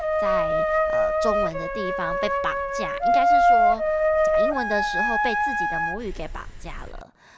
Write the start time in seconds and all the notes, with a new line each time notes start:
0.00 D#5
1.52 C#5
3.00 F5
3.76 D#5
4.51 G#5